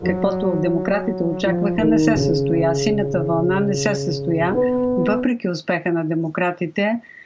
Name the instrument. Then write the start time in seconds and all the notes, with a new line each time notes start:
tuba
0.02 F#3
1.44 F3
1.78 D#3
2.15 C#3
4.53 B3